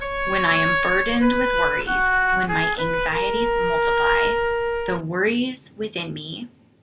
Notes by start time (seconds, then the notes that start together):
0.00 C#5
1.20 B4
1.86 F#4
2.47 G#4
2.77 B4
3.11 A#4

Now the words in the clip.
when I am burdened with worries, when my anxieties multiply, the worries within me,